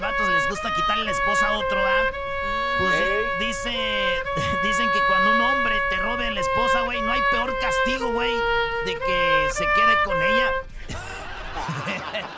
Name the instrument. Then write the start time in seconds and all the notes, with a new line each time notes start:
oboe
0.00 C#5
0.54 D#5
1.05 C#5
1.59 C5
2.12 C#5
3.73 C5
4.24 C#5
6.35 C5
6.92 C#5
7.45 C5
7.99 A#4
9.00 C5
9.55 D5
10.09 C5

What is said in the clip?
vatos les gusta quitarle la esposa a otro, ¿ah? Pues dice, dicen que cuando un hombre te robe la esposa, güey, no hay peor castigo, güey, de que se quede con ella.